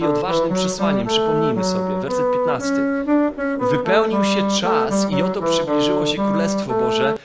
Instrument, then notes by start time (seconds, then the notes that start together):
bassoon
0.00 D3
0.27 E3
0.48 F#3
0.78 G3
1.04 A3
1.55 F#3
2.06 B3
2.58 C#4
3.05 D4
3.36 C#4
3.58 B3
3.84 A3
4.10 G3
4.62 A3
4.89 G3
5.10 F#3
5.39 E3
5.65 D3
6.16 G3
6.67 A3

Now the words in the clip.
i odważnym przesłaniem. Przypomnijmy sobie, werset 15. Wypełnił się czas i oto przybliżyło się Królestwo Boże.